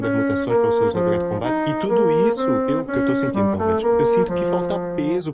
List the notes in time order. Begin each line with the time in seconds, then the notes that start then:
0.00 C#4
0.48 A#3
0.93 F3
1.43 D#4
1.88 A#3
2.36 C4
2.87 C#4
3.33 G3
3.58 A3
3.82 A#3
4.27 F3